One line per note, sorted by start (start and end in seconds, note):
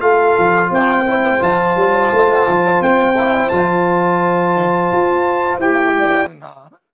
0.00 0.36 A3
0.00 1.05 F4
0.00 0.70 A4
0.00 0.70 F5
0.38 0.70 F3
0.70 1.40 C4
0.70 5.93 C5
0.70 1.42 G5
1.06 1.39 E4
1.39 1.75 F3
1.39 3.14 F4
1.39 2.82 A5
1.75 2.10 G3
2.11 2.46 A3
2.47 2.80 F3
2.80 3.50 C4
2.80 3.48 G5
3.17 3.50 E4
3.48 4.91 F3
3.48 5.60 F4
3.48 5.58 A5
4.91 5.58 F4
5.58 6.27 E4
5.58 6.27 G4
5.58 6.27 G5
5.98 6.27 D5